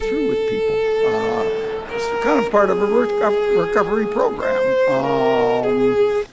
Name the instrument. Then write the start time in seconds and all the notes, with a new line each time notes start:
violin
0.00 A4
1.89 A#4
2.52 G#4
4.40 C5
5.03 A#4
5.62 G#4